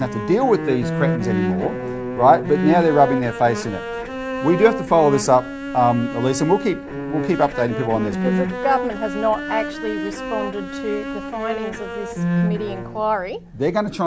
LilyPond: \new Staff \with { instrumentName = "cello" } { \time 4/4 \tempo 4 = 148 gis4 dis4 e4 fis4 | b,2 fis4 b4 | ais8 gis8 ais4 c'2 | gis4 cis'2.~ |
cis'4 cis4 cis'8 b8 a8 gis8 | fis4 b4 cis'4 d'4 | dis'4 c'4 cis'2 | a4 ais4 f4 ais,4 | }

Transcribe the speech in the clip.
have to deal with these cretins anymore, mm. right? But now they're rubbing their face in it. We do have to follow this up um, Elise, and we'll keep we'll keep updating people on this. Because the government has not actually responded to the findings of this committee inquiry. They're going to try